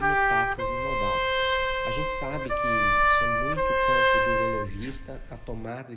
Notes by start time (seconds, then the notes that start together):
0.00 G4
0.58 C5
2.48 D5
3.56 C5